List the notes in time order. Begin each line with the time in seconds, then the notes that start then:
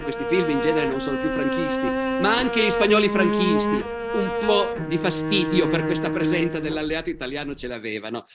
0.00 A#3
0.92 C4
2.39 A#3
2.87 G#3
3.81 A#3
4.78 D#3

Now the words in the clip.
questi film in genere non sono più franchisti, ma anche gli spagnoli franchisti un po' di fastidio per questa presenza dell'alleato italiano ce l'avevano.